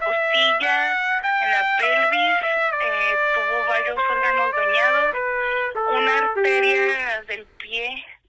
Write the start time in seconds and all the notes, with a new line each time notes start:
0.00 E5
0.61 F#5
1.23 G5
1.82 E5
2.11 F5
2.42 E5
2.71 D5
3.96 C5
4.52 D5
5.13 B4
5.75 A4
6.36 G4